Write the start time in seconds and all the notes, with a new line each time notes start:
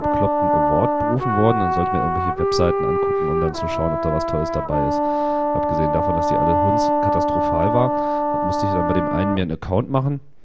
0.00 D4
1.19 F#4
2.36 G4
3.53 E4
4.68 D4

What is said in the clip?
bekloppten Award berufen worden. Dann sollte mir irgendwelche Webseiten angucken, um dann zu schauen, ob da was Tolles dabei ist. Abgesehen davon, dass die alle hunds-katastrophal war, musste ich dann bei dem einen mir einen Account machen,